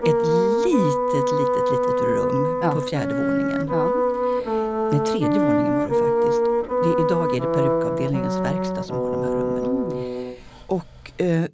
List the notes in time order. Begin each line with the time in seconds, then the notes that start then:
0.00 A#3
0.70 B3
2.92 C#4
3.67 B3
4.45 A3
5.18 D4
5.89 A#3
6.68 B3
7.37 E3
8.11 F#3
8.87 B2